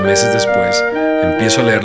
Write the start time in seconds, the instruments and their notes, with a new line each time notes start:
0.00 tuba G3, trombone A#4, horn D5, trumpet G5
0.46 tuba A#3, trumpet F5
0.92 tuba D#4, horn D#5, trumpet G5
1.35 tuba E4, horn C#5